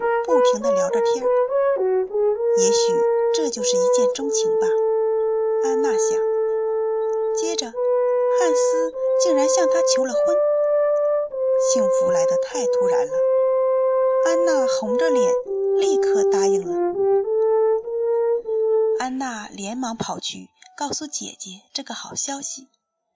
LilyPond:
\new Staff \with { instrumentName = "horn" } { \time 4/4 \tempo 4 = 101 ais'8 b'8 cis''8 ais'8 b'8 cis''8 fis'8 gis'8 | ais'2 b'4 a'4~ | a'1~ | a'4 b'2 c''4~ |
c''4 d''2 c''4~ | c''4 b'4 c''2~ | c''4 b'4 g'2 | f'8 g'8 a'4 ais'4 a'4 | }